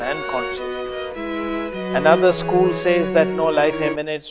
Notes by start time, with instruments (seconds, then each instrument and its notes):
0.00 cello A#3, viola F#4, violin C#5 F#5
0.56 cello B3, violin B4 D#5
0.88 cello A#3
1.15 cello G#3, viola E4, violin E5
1.72 cello F#3, viola F#4, violin D#5
2.26 cello E3, viola G#4, violin C#5
2.83 cello F#3, viola F#4
3.12 violin A#4
3.42 cello D#3, violin D#5
3.69 viola E4, violin C#5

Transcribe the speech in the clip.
and consciousness. Another school says that no, life emanates